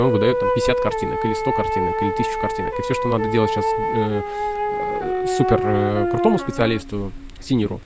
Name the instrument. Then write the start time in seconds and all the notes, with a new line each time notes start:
flute
0.00 B4
0.90 A4
2.71 B4
3.17 A4
4.09 G#4
5.00 F#4
5.93 F4
6.38 C#4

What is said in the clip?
и он выдает там 50 картинок, или 100 картинок, или 1000 картинок. И все, что надо делать сейчас э, э, супер э, крутому специалисту, синеру,